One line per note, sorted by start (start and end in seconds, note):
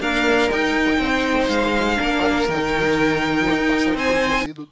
0.00 0.51 A#3
0.00 0.50 D4
0.00 1.00 A#4
0.00 0.51 F5
0.51 0.98 D#4
0.51 1.96 D#4
0.51 1.48 G5
0.98 1.48 C4
0.98 1.98 C5
1.48 1.98 G#3
1.48 2.47 F5
1.96 2.48 A#3
1.96 2.46 D4
1.96 3.95 A#4
2.48 3.47 D#3
2.48 4.46 D#4
2.48 3.98 G5
3.49 3.94 D#4
3.94 4.44 C4
3.94 4.44 C5
3.94 4.46 G#5